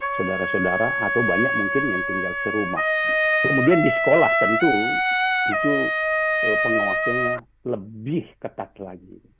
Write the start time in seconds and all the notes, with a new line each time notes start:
0.00 C#5
2.76 D#5
3.70 E5
4.60 F#5
5.52 D#5